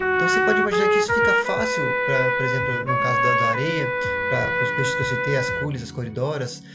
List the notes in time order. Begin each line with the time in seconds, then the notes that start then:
0.00 F#4
0.71 G#4
1.08 A#4
1.44 B4
2.86 C#5
3.53 B4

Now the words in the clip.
Então você pode imaginar que isso fica fácil, para, por exemplo, no caso da, da areia, para os peixes que eu citei, as cules, as coridoras.